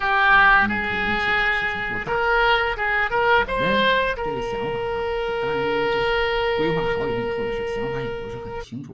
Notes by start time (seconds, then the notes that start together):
0.00 G4
0.68 G#4
2.07 A#4
2.76 G#4
3.10 A#4
3.47 C5
4.17 A#4